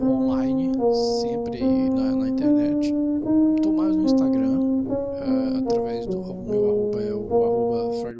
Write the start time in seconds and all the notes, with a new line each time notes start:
0.00 C4
0.78 A#3
1.60 C4
2.40 D4
3.25 D#4
4.04 C4
4.88 C#4
5.26 C4
5.66 A#3
6.06 F#3
6.46 G#3
7.29 A#3